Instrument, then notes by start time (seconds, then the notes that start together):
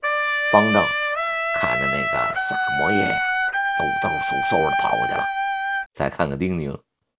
trumpet
0.02 D5
1.15 E5
2.34 F#5
3.52 G5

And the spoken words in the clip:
方正看着那个萨摩耶呀，抖抖嗖嗖的跑过去了。再看看丁宁，